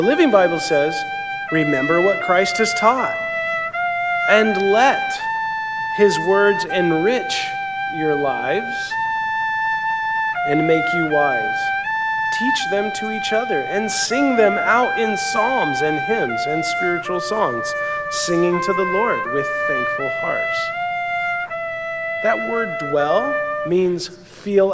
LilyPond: \new Staff \with { instrumentName = "trumpet" } { \time 4/4 \tempo 4 = 81 g''2 e''4 f''4 | e''4 f''4 g''4 a''4~ | a''4 g''2. | a''2 f''4 g''4 |
a''4 g''2 f''4 | g''2 f''4 d''4~ | d''4 c''4 d''4 e''4 | f''4 e''2 d''4 | }